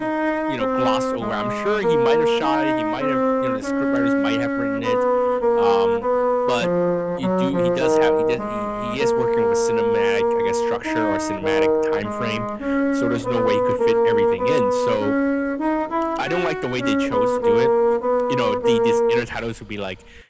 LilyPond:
\new Staff \with { instrumentName = "bassoon" } { \time 4/4 \tempo 4 = 100 dis'4 c'4 gis4 ais4 | dis'4 c'4 cis'2 | b4 ais4 b4 f4 | fis8 f8 dis4 gis4 ais4~ |
ais2 dis'4 dis4 | gis4 cis'4 b4 ais4 | b4 cis'4 dis'8 e'8 fis'4 | cis'8 b8 ais4 b4 ais4 | }